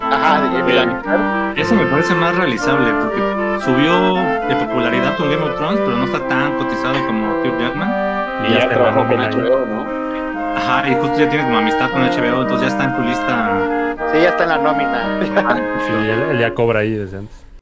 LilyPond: <<
  \new Staff \with { instrumentName = "flute" } { \time 4/4 \tempo 4 = 116 a'2 ais'4 c''4~ | c''4 d''2 e''4 | f''4 e''4 d''2 | c''2. d''4 |
dis''1 | f''2 g''4 f''8 dis''8~ | dis''8 f''2~ f''8 dis''4 | f''4 dis''8 cis''8 c''4 cis''4 | }
  \new Staff \with { instrumentName = "oboe" } { \time 4/4 e'4 f'4 g'4 a'4~ | a'4 f'4 ais'8 a'8 g'4 | a'8 b'8 c''4. b'16 a'16 b'4 | g'1~ |
g'1 | c''4 ais'2.~ | ais'4 c''4 ais'8 gis'8 g'4 | ais'2 gis'2 | }
  \new Staff \with { instrumentName = "clarinet" } { \time 4/4 c'2 d'8 e'8 f'4~ | f'4 d'4 g'8 f'8 e'8 d'8 | c'8 d'8 e'4 a'4 g'8 f'8 | e'2. b4 |
c'2. dis'4~ | dis'4 d'4 dis'4 d'4 | dis'2 d'4 ais4 | cis'4 dis'2 f'4 | }
  \new Staff \with { instrumentName = "bassoon" } { \time 4/4 a8 g8 f4 g4 f4~ | f4 ais8 a8 g4 c'8 ais8 | a4. g8 f4 g4 | c2 e4 g4 |
c'2 c4 c'4 | gis4 ais4 dis4 f4 | g4 gis4 ais4 dis4 | ais8 gis8 g4 gis4 cis4 | }
>>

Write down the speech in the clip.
Ajá, de Jamie Sí. Lannister. Ese me parece más realizable porque subió de popularidad con Game of Thrones, pero no está tan cotizado como Hugh Jackman. Y, Y ya está en la trabajó con. HBO, ¿no? Ajá, y justo ya tiene como amistad con HBO, entonces ya está en su lista. Sí, ya está en la nómina. Sí, él, él ya cobra ahí desde antes.